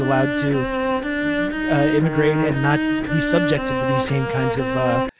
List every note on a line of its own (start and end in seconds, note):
0.00 0.51 D4
0.52 1.02 C4
1.02 1.51 D4
1.51 2.01 D#4
2.01 2.52 D#3
2.52 3.03 D#4
3.07 3.56 D4
3.56 4.07 C4
4.07 4.58 A#3
4.58 5.09 C4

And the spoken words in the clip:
allowed to uh, immigrate and not be subjected to these same kinds of uh,